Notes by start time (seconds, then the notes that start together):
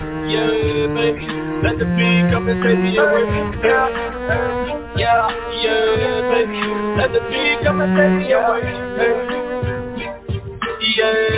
0.00 D#3
0.59 D3
1.19 D#3
1.79 F3
2.36 F#3
2.94 G#3
3.54 A#3
4.12 B3
4.69 A#3
5.88 B3
6.43 G#3
7.05 A#3
7.66 F#3
8.22 B3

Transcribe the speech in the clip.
yeah, baby. Let the beat come and take me away. Yeah, yeah, yeah, baby. Let the beat come and take me away. Yeah,